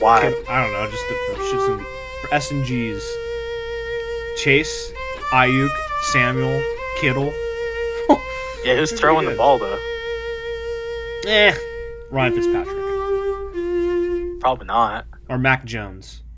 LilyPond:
\new Staff \with { instrumentName = "viola" } { \time 4/4 \tempo 4 = 133 ais'4 c''4 b'4 g'4 | c''2 ais'2~ | ais'2. c''8 d''8 | dis''4 d''4 ais'4 c''4 |
ais'2 c''4 ais'4~ | ais'1~ | ais'2. f'4 | g'2 f'2 | }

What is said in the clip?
Why? Kittle- I don't know, just for shits and for S and G's. Chase, Aiyuk, Samuel, Kittle. Yeah, who's throwing the ball though? eh, Ryan Fitzpatrick Probably not. or Mac Jones.